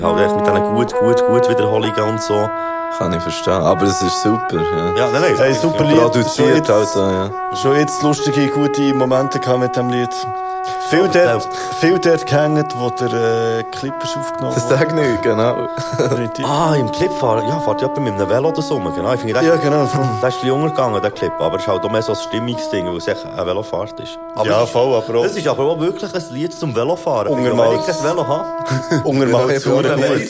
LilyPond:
\new Staff \with { instrumentName = "trombone" } { \time 4/4 \tempo 4 = 66 gis4 b4 e'2 | fis'4 gis'4 dis'4 e'4 | fis'4 gis'4 fis'2~ | fis'2.~ fis'16 e'8.~ |
e'2~ e'16 d'4.~ d'16~ | d'16 cis'4 fis'2 e'8.~ | e'8. dis'8 e'2~ e'8.~ | e'2 dis'4 e'4 | }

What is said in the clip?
Halt echt mit diesen gut, gut, gut Wiederholungen und so. Kann ich verstehen. Aber es ist super. Ja, Ja, nein, nein. Hey, super Lied. Produziert Schon jetzt- halt, ja. Schon jetzt lustige, gute Momente gehabt mit dem Lied. Viel dort, viel dort gehängt, wo der äh, Clip ist aufgenommen Das sag nicht, genau. Ah, im Clip fahrt, ja, fahrt jemand mit einem Velo oder so rum, genau. Ich finde, der, Ja, genau. Der ist ein bisschen untergegangen, der Clip. Aber es ist halt auch mehr so ein Stimmungsding, weil es echt eine Velofahrt ist. Aber Ja, voll, aber auch- Das ist aber auch wirklich ein Lied zum Velofahren. Unter Wenn mal- ich kein Velo habe. Unter mal Ja, zu, gut.